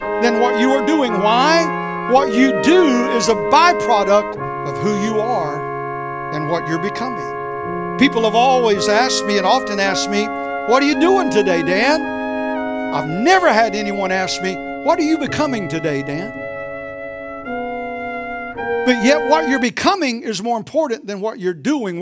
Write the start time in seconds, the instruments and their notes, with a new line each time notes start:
0.00 tuba G#3, trombone D#4, horn G#4, trumpet C5
1.06 tuba F3, trombone F4, trumpet C#5
2.15 tuba G3, trombone D#4, horn A#4, trumpet D#5
2.74 trumpet C#5
3.25 tuba G#3, horn G#4, trumpet C5
4.36 tuba C#3, trombone F4, trumpet C#5
7.64 tuba F3
8.71 tuba G#3, trombone C4, trumpet D#5
9.82 trombone C#4, tuba C#4, trumpet F5
10.90 tuba C4, trombone D#4, trumpet G#5
11.44 trombone C#4
12.02 trombone D#4
12.55 trumpet F#5
13.07 trombone C#4, tuba C#4, trumpet F5
15.27 tuba C#3, trumpet E5
16.35 tuba C#4
17.45 tuba B3, trumpet F5
18.54 tuba A#3, horn A#4, trumpet G5